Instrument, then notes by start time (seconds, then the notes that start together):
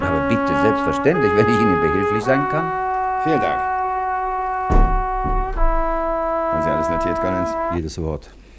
trombone
0.00 C#4
1.11 G#4
2.24 F#4
5.56 E4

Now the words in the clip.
Aber bitte, selbstverständlich, wenn ich Ihnen behilflich sein kann. Vielen Dank. Haben Sie alles notiert, Collins? Jedes Wort.